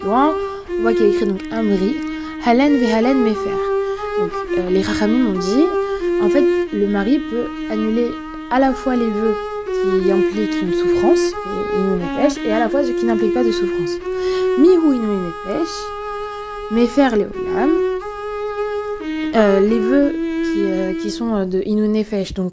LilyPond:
\new Staff \with { instrumentName = "viola" } { \time 4/4 \tempo 4 = 90 g'4 f'4 dis'2 | ais'8 gis'8 g'4 gis'8 g'16 f'16 dis'4 | g'4 f'4 dis'2~ | dis'4 gis'4. fis'8 f'8 dis'8 |
f'4 gis'4 cis'8 dis'8 f'4~ | f'4 fis'4 gis'2~ | gis'2 fis'4 gis'4~ | gis'8 dis'8 gis'8 fis'8 e'2 | }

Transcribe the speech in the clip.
loin, on voit qu'il a écrit donc Amri, Halen Halen Mefer. Donc euh, les Rachamim ont dit, en fait, le mari peut annuler à la fois les vœux qui impliquent une souffrance, les Inu et à la fois ceux qui n'impliquent pas de souffrance. Mihu Inu Mefer Leolam, euh, les vœux qui, euh, qui sont de Inu Nefesh, donc